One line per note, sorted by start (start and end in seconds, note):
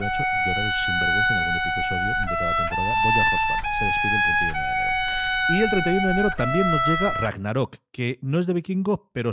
0.00 2.26 F#5
2.26 2.70 E5
2.70 3.61 A5
3.63 4.53 G#5
4.53 6.35 F#5
6.37 7.28 E5